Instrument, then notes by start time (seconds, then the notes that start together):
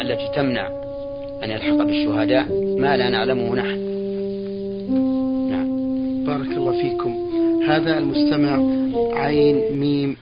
tuba
0.00 C#4
1.62 D4
2.47 G3
4.87 C4
6.49 F4
7.29 E4
8.12 D4
8.51 C4
8.92 A#3
9.33 A3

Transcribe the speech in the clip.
التي تمنع أن يلحق بالشهداء. ما لا نعلمه نحن. نعم. بارك الله فيكم. هذا المستمع عين ميم